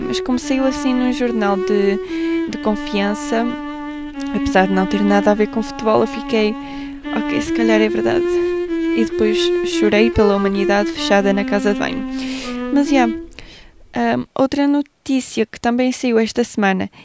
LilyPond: \new Staff \with { instrumentName = "viola" } { \time 4/4 \tempo 4 = 145 fis'8. e'16 d'2 fis'4~ | fis'4 e'4 d'2~ | d'2 cis'4 d'4~ | d'4 cis'2.~ |
cis'4 d'4 e'4 f'4~ | f'4 e'4 f'4. e'8 | f'8 a'8 g'8 f'8 e'8 d'8 c'4~ | c'2 b4 e'4 | }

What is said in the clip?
Mas como saiu assim num jornal de, de confiança, apesar de não ter nada a ver com futebol, eu fiquei, ok, se calhar é verdade. E depois chorei pela humanidade fechada na casa de banho. Mas, já, yeah, um, outra notícia que também saiu esta semana